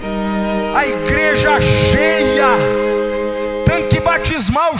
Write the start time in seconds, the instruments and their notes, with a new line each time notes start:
0.00 cello G3, viola D#4, violin A#4 D#5
0.81 cello G#3, violin G#4 C5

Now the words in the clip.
a igreja cheia, tanque batismal